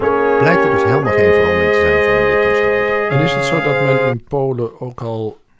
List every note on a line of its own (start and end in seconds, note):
0.00 1.03 A#3
0.00 1.02 C#4
0.00 0.51 G#4
0.00 1.05 C#5
0.51 1.03 G4
1.03 3.10 G#3
1.03 4.13 G#4
1.03 3.09 C5
1.03 3.09 D#5
3.09 4.14 C#3
3.09 3.61 C#5
3.09 4.13 F5
3.62 4.14 C5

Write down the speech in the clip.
blijkt er dus helemaal geen verandering te zijn van hun lichaamsgrootte. En is het zo dat men in Polen ook al...